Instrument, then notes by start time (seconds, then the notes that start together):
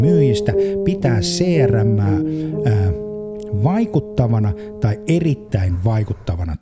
tuba
0.00 G#3
0.51 G3
1.03 F3
1.52 G3
2.03 D#3
2.51 G#3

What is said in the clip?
myyjistä pitää CRM ää, vaikuttavana tai erittäin vaikuttavana